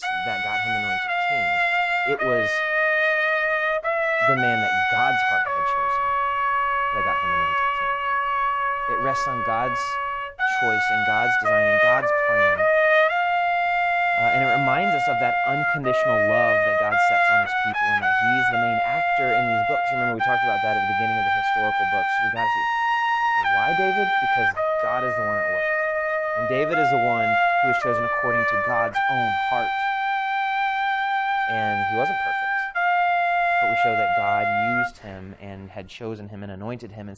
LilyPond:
\new Staff \with { instrumentName = "trumpet" } { \time 4/4 \tempo 4 = 55 fis''4 f''4 dis''4. e''8 | fis''4 cis''2.~ | cis''4. fis''4 dis''8 d''8 dis''8 | f''2~ f''8 dis''4 f''8 |
fis''16 gis''16 fis''8 f''4. g''4.~ | g''8 ais''4 g''4 dis''4.~ | dis''8 f''4 d''4 g''4.~ | g''2 f''2 | }